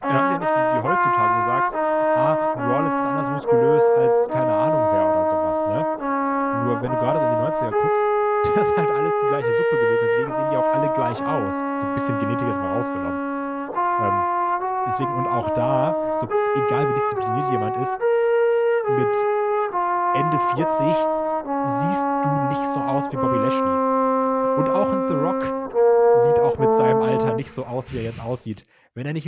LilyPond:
\new Staff \with { instrumentName = "trombone" } { \time 4/4 \tempo 4 = 70 cis'8 dis'8 f'4 dis'4 cis'4 | ais4 dis'2 cis'4 | dis'4 gis'2 ais'4 | dis'4 cis'2. |
f'4 fis'8 f'8 dis'4 gis'4 | fis'4 ais'4 gis'4 f'4 | dis'4 cis'2 c'4~ | c'2 ais4 a4 | }